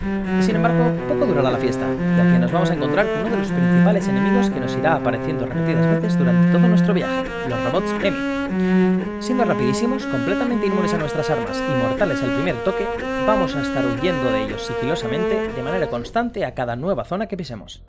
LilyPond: \new Staff \with { instrumentName = "cello" } { \time 4/4 \tempo 4 = 120 g8 fis8 e4 b,4 c4 | f4 e8 d8 a8 g8 f4 | g4 c2 e4 | f2 c'8 ais8 c'8 gis8 |
cis'4 fis4 gis2 | cis'4 gis4 ais4 c'4 | cis'4 ais4 c'4 cis'4 | c'4 ais4 a4 ais4 | }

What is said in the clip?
Sin embargo, poco durará la fiesta, ya que nos vamos a encontrar con uno de los principales enemigos que nos irá apareciendo repetidas veces durante todo nuestro viaje, los robots EMI. Siendo rapidísimos, completamente inmunes a nuestras armas y mortales al primer toque, vamos a estar huyendo de ellos sigilosamente de manera constante a cada nueva zona que pisemos.